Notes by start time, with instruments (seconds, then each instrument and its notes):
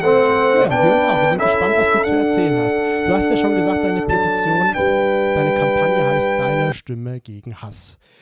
0.00 tuba A3, trombone C4, horn C5, trumpet F#5
0.67 tuba B3, trombone D4, horn B4, trumpet G5
1.37 tuba C#4, trombone E4, horn A4, trumpet E5
2.03 tuba D4, trombone D4, trumpet F#5
4.07 tuba F#3, trumpet A5
4.74 tuba G3, horn B4, trumpet G5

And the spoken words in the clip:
Heute. Sehr schön. Ja, ja, wir uns auch. Wir sind gespannt, was du zu erzählen hast. Du hast ja schon gesagt, deine Petition, deine Kampagne heißt Deine Stimme gegen Hass.